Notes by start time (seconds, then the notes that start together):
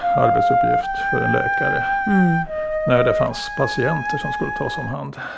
0.00 F5
0.81 G5
2.46 D#5
3.29 G#5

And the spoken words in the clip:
arbetsuppgift för en läkare. Mm. När det fanns patienter som skulle tas om hand.